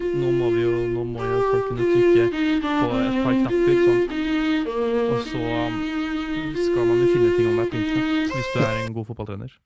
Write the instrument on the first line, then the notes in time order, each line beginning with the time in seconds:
viola
0.00 F4
1.18 G4
1.78 F4
2.32 D#4
2.61 D4
2.89 C4
3.49 F4
4.10 D#4
4.65 A#3
5.25 D#4
6.54 F4
7.72 D#4
8.29 C5